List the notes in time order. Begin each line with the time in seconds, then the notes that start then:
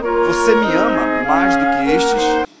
0.00 A#3 F4 A#4 C#5
0.61 C4 D#4 D#5
0.92 G#4
1.21 C#4 F5
1.84 A#3 A#4 F#5
2.14 D#4 C5